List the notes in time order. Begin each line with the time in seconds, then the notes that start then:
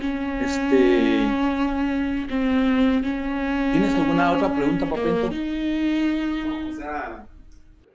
0.00 C#4
2.29 C4
3.03 C#4
4.95 A#3
5.31 D#4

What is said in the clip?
Este. ¿Tienes alguna otra pregunta, Papento? No, o sea,